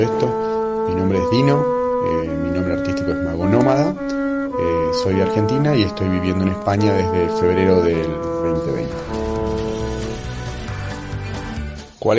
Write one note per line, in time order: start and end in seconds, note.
0.00 1.11 A3
1.11 2.24 B3
2.24 3.37 C#4
3.39 3.94 D4
3.94 4.50 C#4
4.50 5.06 B3
5.10 5.65 A3
5.65 6.76 G#3
6.76 7.89 A3
7.90 9.04 E3
9.05 10.18 A2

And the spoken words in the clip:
esto. Mi nombre es Dino, eh, mi nombre artístico es Mago Nómada. Eh, soy de Argentina y estoy viviendo en España desde febrero del 2020. ¿Cuál